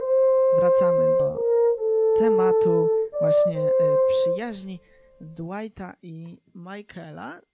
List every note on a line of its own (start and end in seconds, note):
0.00 1.33 C5
1.34 1.77 A#4
1.77 3.11 A4
3.12 3.54 D5
3.54 4.43 C5